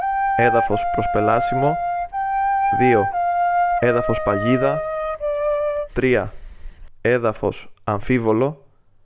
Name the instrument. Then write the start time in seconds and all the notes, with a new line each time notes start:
flute
0.00 G5
0.70 F5
2.11 G5
3.12 F5
3.79 D#5
5.19 D5